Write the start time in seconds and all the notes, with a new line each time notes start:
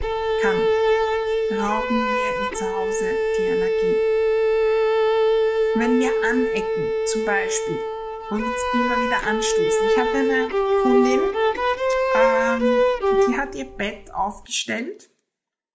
0.02 A4
1.68 B4
2.53 A4
8.38 B4
9.24 A4
10.51 G4
11.33 A4
11.56 B4
11.77 C5
12.59 B4
13.00 G4